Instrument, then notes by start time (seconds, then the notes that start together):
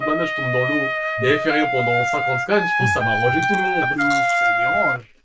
trumpet
0.00 D#5
1.48 F5
2.50 G#5
3.00 G5
3.97 F5